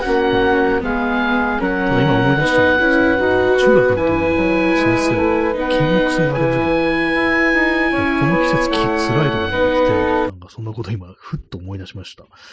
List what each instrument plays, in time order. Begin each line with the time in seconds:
0.00 viola C#4, flute F#4, oboe F#5
0.07 bassoon A#3
0.80 bassoon G#3, viola B3, flute G#4, oboe F5
1.59 bassoon F#3, viola C#4, flute A#4, oboe F#5
2.37 bassoon B3, viola D#4, flute B4
2.79 bassoon C#4, viola E4
3.17 bassoon D#4, viola F#4
3.59 bassoon B3
3.96 bassoon E3, viola E4, oboe G#5
4.36 bassoon F#3
4.75 bassoon G#3
5.15 bassoon A3
5.53 bassoon B3, viola D#4, oboe F#5
6.34 bassoon E3, viola E4, oboe G#5
7.14 bassoon E4
7.53 bassoon D#4
7.91 bassoon C#4, flute C#5
8.29 bassoon B3
8.70 bassoon A3, oboe F#5
9.50 bassoon B3, viola D#4, flute B4
9.88 flute A4